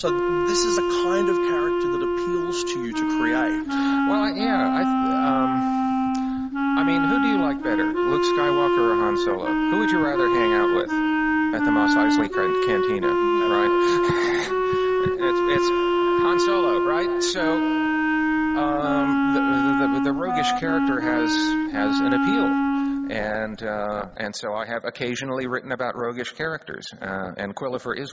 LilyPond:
\new Staff \with { instrumentName = "clarinet" } { \time 4/4 \tempo 4 = 83 f'1 | dis'4 cis'4 c'2~ | c'4 cis'4. dis'8 f'4~ | f'4 dis'4 f'4 dis'4 |
d'4 fis'4 f'2 | fis'4 f'2. | dis'2 cis'2 | b8 cis'8 dis'4 cis'2 | }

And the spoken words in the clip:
So this is a kind of character that appeals to you to create. Well, I, yeah, I, um, I mean, who do you like better, Luke Skywalker or Han Solo? Who would you rather hang out with at the Mos Eisley can- Cantina, right? it's it's Han Solo, right? So um, the, the, the roguish character has has an appeal. And uh, and so I have occasionally written about roguish characters, uh, and Quillifer is